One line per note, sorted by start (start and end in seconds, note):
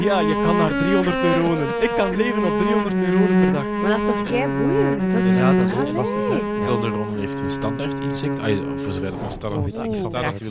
0.00 0.68 G#3
0.68 1.04 C#4
1.06 1.41 C4
1.41 2.12 A#3
2.15 2.86 G#3
2.86 3.55 F#3
3.55 4.26 G#3
4.28 4.98 C#3
4.98 5.69 F#3
5.71 7.14 G#3
7.14 9.28 C#3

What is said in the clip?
Ja, je kan naar 300 neuronen. Ik kan leven op 300 neuronen per dag. Maar dat is toch eh, kei boeiend? Dat, ja, dat is fantastisch. Hè? Hoeveel neuronen heeft een standaard insect? Ah, voor zover dat een standaard Oh, insect.